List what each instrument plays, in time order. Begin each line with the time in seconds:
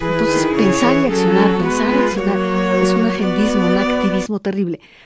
0.00 cello E3, viola E4, violin G#4 B4
0.27 cello D#3
0.51 cello C#3, violin C#5
0.82 cello E3
1.08 cello F#3, viola C#4, violin A4
1.32 violin F#4
1.57 cello G#3, viola B3
1.63 violin B4
1.89 violin F4
2.12 cello F#3, viola A#3, violin F#4 C#5
3.20 cello B3, viola B3, violin D5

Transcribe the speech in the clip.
Entonces, pensar y accionar, pensar y accionar es un agendismo, un activismo terrible.